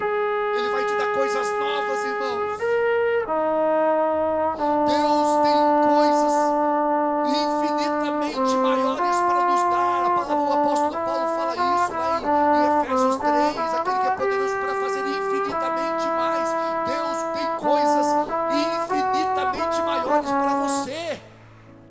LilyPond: \new Staff \with { instrumentName = "trombone" } { \time 4/4 \tempo 4 = 92 gis'1 | ais'4 dis'2 d'4~ | d'1~ | d'8. c'4 f'2 d'16~ |
d'8. e'4 f'8 e'8 d'4 c'16~ | c'16 d'8 e'8 fis'8 g'2 e'16~ | e'2. d'4 | e'4 fis'4 e'8. d'16 cis'4 | }